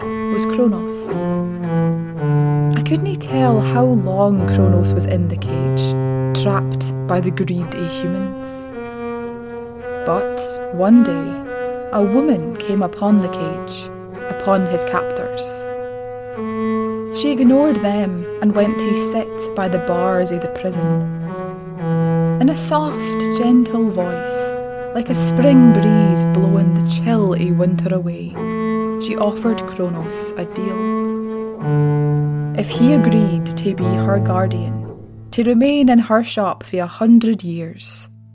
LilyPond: \new Staff \with { instrumentName = "double bass" } { \time 4/4 \tempo 4 = 55 a4 f8 e8 d4 c4 | g,4 c2 c'4 | ais4 b4 cis'8 b8 ais8 gis8 | fis4 b2 a4 |
gis4 a4 b4 e8 fis8 | e4 a4 b4 e4~ | e2 a4 fis8 gis8 | a4 d4 e4 a,4 | }